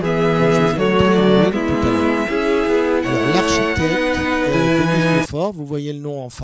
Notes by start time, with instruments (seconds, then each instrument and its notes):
0.00 cello E3, viola B3, violin G#4 E5
0.76 cello F#3, viola A3, violin F#4 C#5
1.13 violin D5
1.51 cello G#3, viola B3, violin E4 E5
2.27 cello C#4, viola E4, violin G#4
2.66 cello B3
3.01 cello A3, violin C#5 F#5
3.76 cello B3, viola D#4, violin B4
4.51 cello E3, viola E4, violin G#5
4.88 viola D#4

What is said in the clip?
dont je vous ai montré une ruine tout à l'heure. Alors l'architecte euh, d'Auguste Lefort, vous voyez le nom